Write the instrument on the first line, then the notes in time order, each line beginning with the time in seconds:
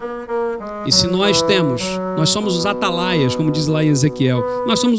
bassoon
0.00 B3
0.27 A#3
0.59 G#3
0.90 F#3
1.20 E3
1.78 F#3
2.38 B2
4.32 B3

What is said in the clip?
E se nós temos, nós somos os atalaias, como diz lá em Ezequiel, nós somos